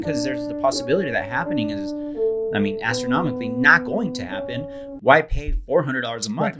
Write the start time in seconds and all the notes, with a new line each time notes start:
0.03 D4
0.73 C#4
1.43 D4
2.15 A3
2.88 B3
4.29 C#4